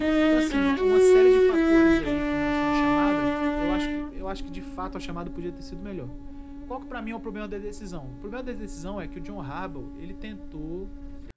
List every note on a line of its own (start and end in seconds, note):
0.00 0.50 D#4
0.51 0.76 C#4
0.76 1.52 F#4
1.52 2.03 E4
2.04 4.09 D4
4.09 11.27 C#4